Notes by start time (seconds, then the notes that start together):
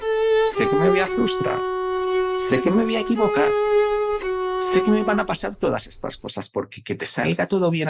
0.00 A4
0.53 G4
1.06 F#4
3.14 G#4
4.22 F#4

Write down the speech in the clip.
sé que me voy a frustrar, sé que me voy a equivocar, sé que me van a pasar todas estas cosas porque que te salga todo bien